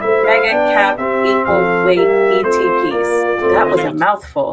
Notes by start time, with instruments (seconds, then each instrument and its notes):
0.00 tuba A3, trombone E4, horn C5, trumpet E5
0.24 trumpet F5
0.48 tuba B3, trombone D4, horn D5, trumpet G5
0.97 tuba C4, trombone C4, horn G4, trumpet E5
1.44 tuba F3, horn A4, trumpet F5
1.94 tuba G3, trombone A#3, horn G4, trumpet E5
2.41 tuba A3, trombone C4, horn F4, trumpet C5
2.88 trombone A#3, tuba A#3, trumpet D5
3.39 tuba A3, trombone C4
3.63 trumpet D#5
3.76 trumpet F5